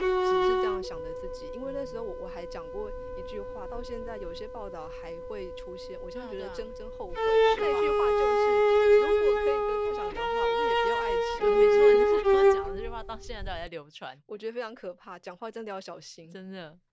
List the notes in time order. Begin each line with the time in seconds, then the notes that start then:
0.00 F#4
0.83 B4
7.15 A4
7.58 G#4
10.15 A#4
11.39 G#4
12.23 G4